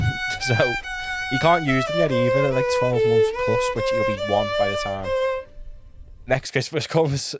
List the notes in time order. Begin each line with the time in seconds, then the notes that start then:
0.00 F#5
0.40 G5
0.83 F#5
1.66 E5
1.87 D5
2.09 C5
2.51 B4
2.93 A4
3.33 B4
3.76 C5
4.17 D5
5.03 C5